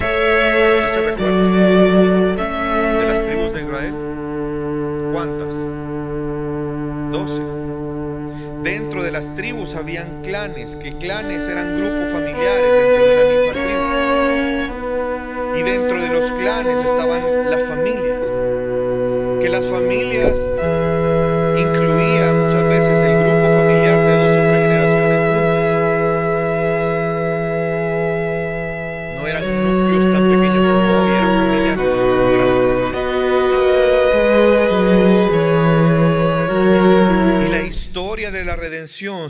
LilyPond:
<<
  \new Staff \with { instrumentName = "violin" } { \time 4/4 \tempo 4 = 51 e''4 d''4 e''4 fis''4~ | fis''1~ | fis''1~ | fis''1~ |
fis''4. e''2~ e''8~ | e''1~ | e''4 cis''2 b'4 | dis''2 cis''2 | }
  \new Staff \with { instrumentName = "violin" } { \time 4/4 cis''4 a'2.~ | a'1~ | a'2~ a'8 b'4 cis''8~ | cis''8 b'2.~ b'8~ |
b'1~ | b'1~ | b'2 ais'4 fis'4 | b'2. ais'4 | }
  \new Staff \with { instrumentName = "viola" } { \time 4/4 a'4 fis'4 cis'4 d'4~ | d'1~ | d'2.~ d'8 cis'8~ | cis'8 dis'2.~ dis'8~ |
dis'4. gis'2~ gis'8~ | gis'1~ | gis'4 fis'4. e'8 dis'4 | fis'4 gis'2 fis'8 e'8 | }
  \new Staff \with { instrumentName = "cello" } { \time 4/4 a4 fis4 a4 d4~ | d1~ | d4. d'4 b4 ais8~ | ais8 b2. b,8~ |
b,4. e2~ e8~ | e1~ | e4 fis2 b,4 | b8 ais8 gis8 fis8 e4 fis4 | }
>>